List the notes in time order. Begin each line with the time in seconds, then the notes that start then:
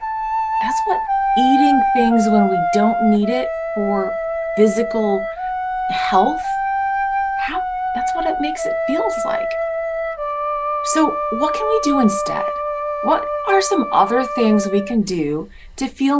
0.00 A5
1.07 G5
2.10 F5
3.21 E5
5.35 F#5
6.42 G5
7.50 F#5
8.56 E5
10.16 D5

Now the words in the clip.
That's what eating things when we don't need it for physical health, how that's what it makes it feels like. So, what can we do instead? What are some other things we can do to feel